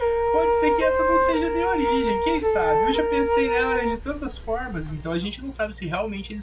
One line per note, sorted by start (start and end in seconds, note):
0.00 0.80 A#4
0.80 1.32 C5
1.32 2.40 A#4
2.42 2.93 A4
2.93 4.00 A#4